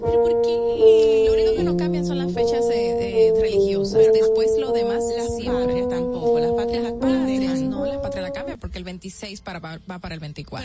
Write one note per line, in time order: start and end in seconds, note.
0.02 0.78 A#3
0.78 1.56 A3
1.57 2.34 F3
2.35 3.12 A#3
3.12 3.51 A3
3.51 3.90 G3
3.92 4.66 A3
4.66 5.44 A#3
5.45 6.21 B3
6.21 6.99 A#3
7.00 7.74 C4
7.74 8.52 C#4